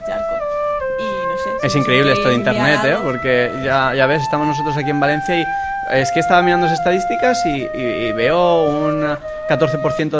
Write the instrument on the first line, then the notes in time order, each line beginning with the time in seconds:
flute
0.00 E5
0.39 D5
0.79 C5
1.59 D5
2.36 E5
3.99 A5
4.81 G5
6.00 F5
6.40 G5
6.77 F5
7.57 D#5
8.38 D5
9.20 D#5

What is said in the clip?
charco. Y no sé. si Es increíble esto de internet, ¿eh? Porque ya, ya ves, estamos nosotros aquí en Valencia y es que estaba mirando las estadísticas y, y- y veo un 14%